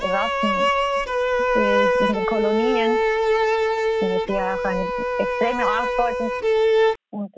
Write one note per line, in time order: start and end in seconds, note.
0.00 1.06 C#5
1.06 2.12 B4
2.12 4.27 A4
4.28 6.41 B4
6.41 6.95 A4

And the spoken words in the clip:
Rassen äh, in den Kolonien, die ja auch eine extreme Ausbeutungs- und,